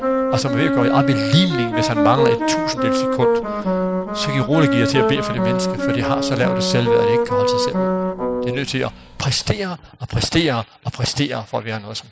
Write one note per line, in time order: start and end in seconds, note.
0.00 0.43 C4
0.43 1.49 C#4
1.49 1.70 F4
1.71 1.92 D#4
1.94 2.15 D4
2.15 2.36 A#3
2.39 2.75 D#4
2.75 3.18 C4
3.19 3.41 A#3
3.42 3.64 G#3
3.64 4.05 F#3
4.05 4.48 G#3
4.51 4.92 C#4
4.92 5.14 A3
5.14 5.35 G#3
5.36 5.76 F#3
5.76 5.98 C#4
5.99 6.41 C#3
6.41 6.83 F#3
6.83 7.26 A#3
7.28 7.70 B3
7.72 8.15 F#3
8.17 8.59 B2